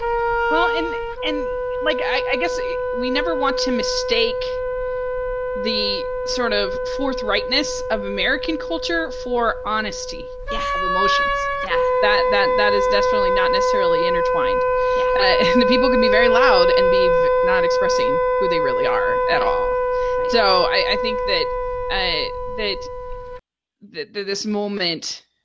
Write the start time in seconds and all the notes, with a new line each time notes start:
0.00 A#4
1.16 B4
10.46 C#5
11.69 B4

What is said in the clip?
Well, and and like I, I guess we never want to mistake the sort of forthrightness of American culture for honesty yeah of emotions. yeah That that that is definitely not necessarily intertwined. yeah Uh, and the people can be very loud and be v- not expressing who they really are at Right. all. Right. So I, I think that uh, that that that this moment